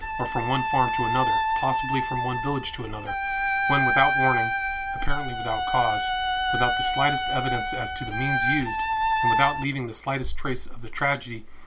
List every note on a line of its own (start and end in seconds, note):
0.00 3.05 A5
3.05 5.08 G5
5.08 8.10 F#5
8.10 8.61 G5
8.64 9.64 A5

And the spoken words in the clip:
or from one farm to another, possibly from one village to another, when without warning, apparently without cause, without the slightest evidence as to the means used, and without leaving the slightest trace of the tragedy,